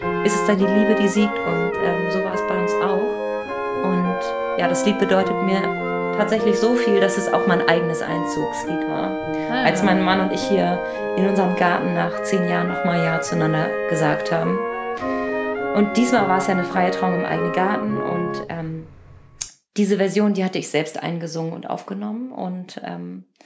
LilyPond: <<
  \new Staff \with { instrumentName = "trumpet" } { \time 4/4 \tempo 4 = 104 c''4 dis''4 f''4 dis''4 | c''4 gis''2 g''4~ | g''4 f''2 d''4~ | d''2 ais''4 g''4~ |
g''2. gis''4~ | gis''4 dis''4 f''4 dis''4~ | dis''4 cis''4 dis''4 f''4~ | f''4 dis''2 cis''4 | }
  \new Staff \with { instrumentName = "horn" } { \time 4/4 gis'4 g'4 ais'2 | gis'4. c''8 gis'4 cis''4 | c''8 ais'4 g'8 a'4 f'4~ | f'2 ais'2~ |
ais'2 c''2~ | c''2 cis''4 c''4~ | c''4 ais'4 gis'4. fis'8 | gis'8 f'8 ais'4 gis'8 fis'8 f'4 | }
  \new Staff \with { instrumentName = "trombone" } { \time 4/4 f'4 dis'4 cis'4 dis'4~ | dis'2 f'2 | e'4 f'4 c'4 ais4~ | ais2 f'8 d'8 dis'4~ |
dis'1~ | dis'4 gis'2.~ | gis'4 f'8 fis'8 f'8 dis'8 cis'4~ | cis'2 c'4 gis4 | }
  \new Staff \with { instrumentName = "tuba" } { \time 4/4 f4 c'4 ais8 gis8 g4 | gis2 cis'8 c'8 ais4 | c'4 f2 ais4~ | ais2 d'8 ais8 dis'4 |
dis4 dis'8 d'8 c'8 ais8 gis4~ | gis2 cis'4 gis4~ | gis4 ais4 c'4 cis'4 | cis4 fis4 gis4 cis4 | }
>>